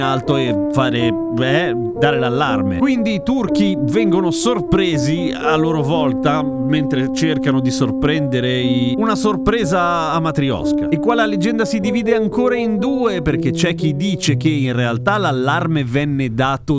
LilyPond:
\new Staff \with { instrumentName = "tuba" } { \time 4/4 \tempo 4 = 122 f'8 e'8 d'4 e'4 f'4 | ais4 c'4 cis'4 d'4 | e'4 f'8 e'8 d'8 c'8 ais4 | c'1~ |
c'8 cis'4 c'2 cis'8~ | cis'4. d'2 cis'8 | b8 a8 gis8 ais8 b4 e4 | fis4 b,2. | }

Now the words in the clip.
alto e fare... eh, dare l'allarme. Quindi i turchi vengono sorpresi a loro volta mentre cercano di sorprendere i... una sorpresa a matriosca. E qua la leggenda si divide ancora in due perché c'è chi dice che in realtà l'allarme venne dato